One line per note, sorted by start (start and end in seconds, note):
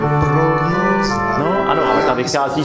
0.00 0.68 D3
0.00 0.73 F#4
0.00 0.71 A4
0.00 1.44 D5
0.68 1.40 G3
0.68 1.08 G4
0.68 1.07 B4
1.08 1.42 F4
1.08 1.43 A4
1.42 1.80 C4
1.42 1.79 E4
1.42 2.15 G4
1.42 2.15 E5
1.80 2.15 B3
1.80 2.15 D4